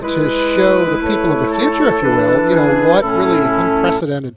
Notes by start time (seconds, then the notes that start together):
0.00 G#3 E4 B4
1.00 A3 C#5
1.50 A4
2.00 E3 D4 B4
2.52 G#4
3.00 A2 C#4 E4 A4